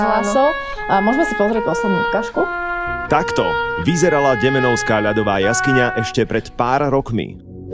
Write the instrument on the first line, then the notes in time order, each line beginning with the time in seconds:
oboe
0.00 C#5
0.76 G#4
1.54 A#4
2.34 F4
3.08 A#4
3.86 G#4
5.40 F#4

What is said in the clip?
hlasov. Uh, môžeme si pozrieť poslednú ukážku? Takto vyzerala Demenovská ľadová jaskyňa ešte pred pár rokmi.